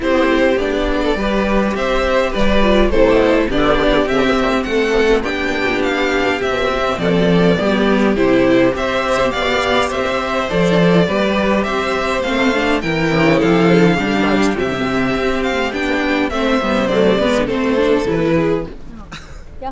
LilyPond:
<<
  \new Staff \with { instrumentName = "violin" } { \time 4/4 \tempo 4 = 103 c''4 d''2 e''4 | d''4 c''4 d''4 e''4 | fis''4 g''4 f''4 e''4 | d''2 c''4 e''4 |
f''4 e''4 d''2 | e''4 f''4 g''4 f''4~ | f''4 e''4. f''8 g''4 | e''4 d''4 c''4 b'4 | }
  \new Staff \with { instrumentName = "violin" } { \time 4/4 g'4.~ g'16 a'16 b'4 c''4 | b'4 a'4 g'2 | a'4 g'2. | a'4 g'2 c''4 |
d''4 c''2 b'4 | c''2 ais'4 a'4 | g'1 | c''4. b'8 a'4. gis'8 | }
  \new Staff \with { instrumentName = "viola" } { \time 4/4 e'4 d'4 g'2~ | g'8 f'8 e'4 d'4 c'4~ | c'4 d'2 c'4~ | c'4 b4 e'4 g'4~ |
g'2 a'4 g'4~ | g'4 c'8 d'8 e'2 | d'4 c'2 d'4 | c'8 b8 a8 b8 c'8 d'8 e'4 | }
  \new Staff \with { instrumentName = "cello" } { \time 4/4 c'4 b4 g4 c'4 | g4 a4 b4 c'4 | a4 b2 c'4 | f4 g4 c4 c'4 |
b4 c'4 f4 g4 | c'4 a4 e4 f4 | g4 c4 c'4 b4 | a8 g8 fis8 gis8 a4 e4 | }
>>